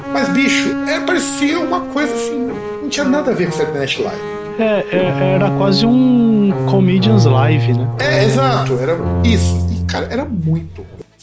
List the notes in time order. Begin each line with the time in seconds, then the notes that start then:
0.00 C#4
1.51 C4
1.99 A#3
2.51 G#3
3.00 F#3
3.46 D#3
4.00 G#3
5.02 C#3
6.51 C3
6.99 A#2
8.00 C3
9.00 F2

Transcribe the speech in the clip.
Mas, bicho, é, parecia uma coisa assim. Não tinha nada a ver com Saturday Night Live. é, é- era quase um Comedians Live, né? É, exato, era isso. E, cara, era muito ruim.